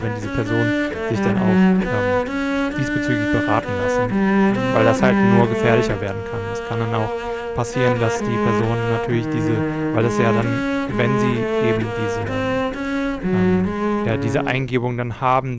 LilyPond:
\new Staff \with { instrumentName = "cello" } { \time 4/4 \tempo 4 = 132 b8 cis'8 d'4 a8 g8 fis4 | b4 cis'4 d'2 | b4 g4 c'4 g4 | a4 ais2.~ |
ais4 b8 ais8 gis4 ais4 | dis2 gis4 cis'4 | gis4 a4 ais4 c'4 | cis'4 fis4 gis4 cis4 | }